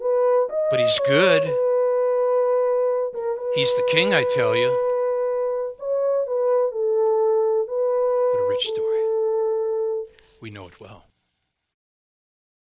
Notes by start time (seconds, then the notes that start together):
0.00 B4
0.49 D#5
0.97 C#5
1.45 B4
3.13 A#4
3.36 B4
5.78 C#5
6.26 B4
6.71 A4
7.67 B4
8.65 A4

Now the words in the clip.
But he's good. He's the king, I tell you. What a rich story. We know it well.